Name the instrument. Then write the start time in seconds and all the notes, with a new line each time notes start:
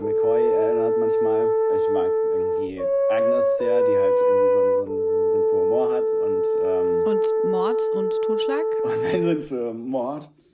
horn
0.00 A4
2.76 C#5
3.59 B4
4.86 A4